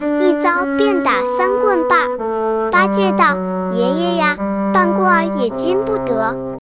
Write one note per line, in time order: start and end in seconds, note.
0.00 0.52 D4
0.54 1.09 C#4
1.09 2.18 B3
2.18 2.72 A3
2.73 3.26 G3
3.26 4.35 F#3
4.36 5.45 G3
5.48 6.57 C3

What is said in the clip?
一遭便打三棍罢。八戒道：“爷爷呀，半棍儿也禁不得。”